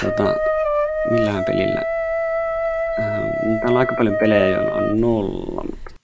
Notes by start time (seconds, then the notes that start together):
0.00 D#5
0.64 D5
0.85 D#5
1.33 E5
4.05 D#5